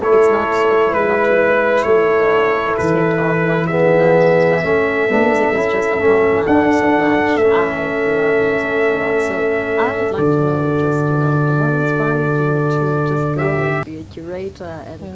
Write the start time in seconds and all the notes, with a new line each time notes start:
0.00 A3 E4 A4 C#5
0.92 G#3 B4
1.82 A3 A4 C#5
2.77 E3 B4
3.66 B3 G#4 E5
4.62 A3 C#4 A4
5.08 B3 D4
5.54 C#4 E4
5.98 A3 C#4
6.46 D4 F#5
7.36 A3 C#4 E5
10.16 D3 F#4 D5
13.37 G4 E5